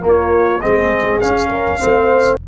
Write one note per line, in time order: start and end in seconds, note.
0.00 0.59 A#3
0.00 0.61 A#3
0.00 0.62 F4
0.08 0.60 C#5
0.60 1.21 G#3
0.60 1.20 C4
0.60 1.48 G#4
0.60 1.19 D#5
1.20 1.80 C#4
1.20 1.79 C#4
1.20 2.37 F5
1.48 1.78 A#4
1.79 2.37 A3
1.79 2.37 C4
1.79 2.37 C5